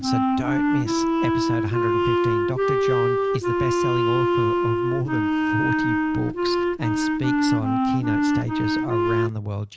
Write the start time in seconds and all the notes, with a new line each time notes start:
0.00 C4
0.42 D4
0.84 E4
1.71 F4
2.54 G4
3.40 F4
5.04 D#4
6.33 F4
6.78 D#4
7.19 D4
7.60 C4
8.01 D4
8.45 D#4
8.87 F4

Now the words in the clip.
So don't miss episode 115. Dr. John is the best selling author of more than 40 books and speaks on keynote stages around the world.